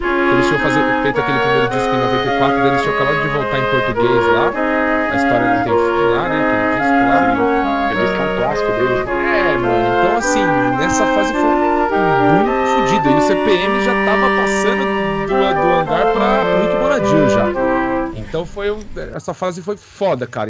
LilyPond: <<
  \new Staff \with { instrumentName = "flute" } { \time 4/4 \tempo 4 = 106 cis''4 gis''4 fis''2 | f''4 dis''2 cis''4 | dis''4 f''4 cis''4 dis''4 | f''4 fis''8 f''8 dis''2 |
cis''4 f''4 g''2 | a''4 g''4 a''4. ais''8~ | ais''2. g''4 | f''8 e''8 d''2 c''4 | }
  \new Staff \with { instrumentName = "oboe" } { \time 4/4 gis'2 cis''4 dis''4~ | dis''8 cis''4. c''4 ais'4 | gis'2 ais'4 gis'4~ | gis'4 cis''2 c''4 |
gis'4 c''4 g'4 c''4~ | c''8 ais'4. dis''4 d''4~ | d''2. e''8 d''8 | c''2 b'4 g'4 | }
  \new Staff \with { instrumentName = "clarinet" } { \time 4/4 f'4 dis'4 ais'4 gis'4~ | gis'2. f'4 | dis'4 cis'8 dis'8 f'4 dis'4 | cis'2 ais'4 gis'8 fis'8 |
f'2 d'4 dis'4 | f'4 g'2 fis'4 | g'1 | a'2 g'8. f'16 e'4 | }
  \new Staff \with { instrumentName = "bassoon" } { \time 4/4 cis'4 c'4 ais4 c'4 | cis'4 gis2 ais4 | c'4 cis'4 ais4 c'4 | cis'8 c'8 ais8 gis8 fis4 gis4 |
cis4 a4 b4 c'4 | d'4 dis'8 d'8 c'4 d'4 | g2. c'8 b8 | a8 g8 f4 g4 c4 | }
>>